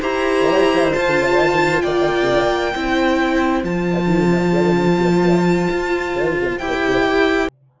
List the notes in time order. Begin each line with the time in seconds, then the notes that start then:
0.00 E4 G4 C5 A#5
0.92 F4 A5
1.81 A#3 D5 G5
2.74 C4 E4 C5
3.63 F3 F4 A5
5.69 F4
6.58 E4 G4 G5